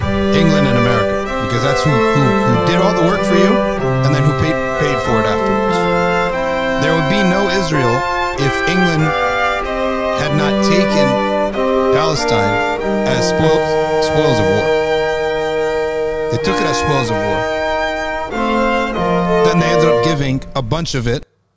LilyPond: <<
  \new Staff \with { instrumentName = "violin" } { \time 4/4 \tempo 4 = 95 d''2 e''2 | d''2 e''2~ | e''4 f''4 g''2~ | g''16 a''4 g''4 f''4 dis''8.~ |
dis''16 d''2 dis''4 f''8.~ | f''16 g''2.~ g''8.~ | g''2 gis''4 g''4~ | g''4 f''4 dis''4 d''4 | }
  \new Staff \with { instrumentName = "viola" } { \time 4/4 b'2 c''2~ | c''4 b'4 c''2~ | c''1~ | c''2~ c''16 d''4 c''8.~ |
c''16 b'2 g'4 ais'8.~ | ais'1~ | ais'1~ | ais'4 c''4 ais'8 a'8 ais'4 | }
  \new Staff \with { instrumentName = "trombone" } { \time 4/4 g'2. a'4~ | a'4 g'2. | a'2 e'2~ | e'16 f'4 g'2~ g'8.~ |
g'4~ g'16 d'4 c'4 d'8.~ | d'16 dis'2.~ dis'8.~ | dis'2 f'4 dis'4~ | dis'4 c'4 f'2 | }
  \new Staff \with { instrumentName = "double bass" } { \time 4/4 g2 c'8 b8 a8 g8 | f4 g4 c4 c'8 b8 | a8 g8 f4 c'2~ | c'16 f'4 e'4 b4 c'8.~ |
c'16 g2 c'4 ais8 gis16~ | gis16 g8 f8 dis2~ dis8.~ | dis2 d'4 dis'4~ | dis'4 a4 f4 ais4 | }
>>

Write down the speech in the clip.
England and America because that's who who who did all the work for you and then who paid paid for it afterwards. There would be no Israel if England had not taken Palestine as spoils spoils of war. They took it as spoils of war. Then they ended up giving a bunch of it